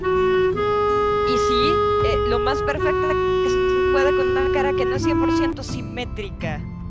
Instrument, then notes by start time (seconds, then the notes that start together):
clarinet
0.00 F#4
0.53 G#4
2.76 F#4
4.99 E4